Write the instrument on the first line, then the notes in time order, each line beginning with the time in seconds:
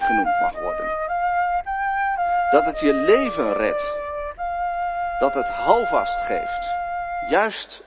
flute
0.00 G5
0.24 F5
0.53 D#5
1.08 F5
1.65 G5
2.16 F5
2.72 D#5
3.24 D5
4.37 F5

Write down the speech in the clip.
genoemd mag worden. Dat het je leven redt. Dat het houvast geeft. Juist